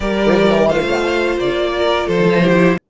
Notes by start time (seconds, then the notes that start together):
0.00 G3 G4 A#4 D5
0.67 A3 F4 C5 F5
1.36 A#3 D5
1.76 A#4
2.07 F3 A4 C5
2.42 E4 G4